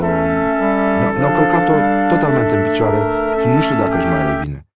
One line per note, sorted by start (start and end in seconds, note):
0.00 0.56 A3
0.00 1.14 C#4
0.00 2.79 A4
0.00 1.11 E5
0.59 1.14 G3
1.14 1.69 F3
1.14 3.33 D4
1.14 2.25 F5
1.70 2.24 G3
2.24 4.44 A3
2.24 4.44 E5
2.81 3.36 A#4
3.33 4.44 C#4
3.33 3.90 A4
3.90 4.44 G4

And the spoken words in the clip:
uh, ne-au, ne-au călcat-o totalmente în picioare și nu știu dacă își mai revine.